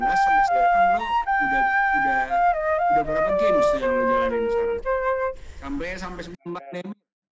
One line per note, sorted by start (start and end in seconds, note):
0.00 0.47 G5
0.47 0.98 F5
0.98 1.24 A#5
1.25 2.27 G5
2.29 2.53 F5
2.53 2.78 D#5
2.78 3.04 F5
3.04 3.28 D#5
3.28 3.79 D5
3.81 4.29 C5
4.29 4.80 A#4
4.84 5.35 C5